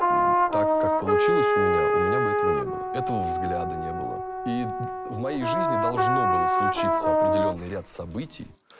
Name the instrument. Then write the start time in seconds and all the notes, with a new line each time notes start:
trombone
0.00 F4
0.50 D#4
1.07 G#4
2.65 F#4
5.40 E4
5.97 F#4
6.76 E4
7.02 D#4